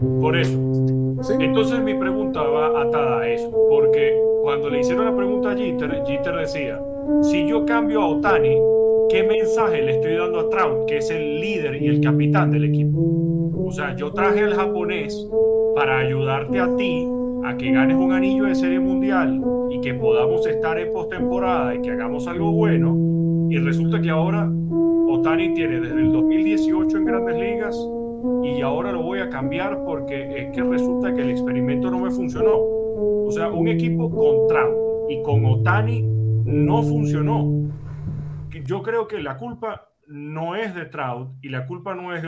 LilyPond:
\new Staff \with { instrumentName = "tuba" } { \time 4/4 \tempo 4 = 51 c4 c'4 ais4 a4 | b4 cis'4 d'4 a4~ | a2 d4 e8 fis8 | gis4 a4 b4 c'4~ |
c'8 b8 a4 b4 e4~ | e4 e'4 dis'4 ais4 | b4 cis'4 b4. a8 | gis8 e8 a4 a,4 d4 | }